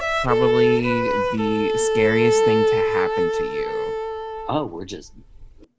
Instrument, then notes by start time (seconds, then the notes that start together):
violin
0.00 E5
0.28 A4
0.83 B4
1.37 A4